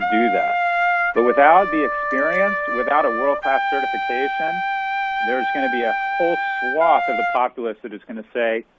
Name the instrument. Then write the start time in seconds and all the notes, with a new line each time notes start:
trumpet
0.00 F5
1.15 D5
3.42 G5
6.80 F5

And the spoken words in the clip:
do that. But without the experience, without a world class certification, there's going to be a whole swath of the populace that is going to say,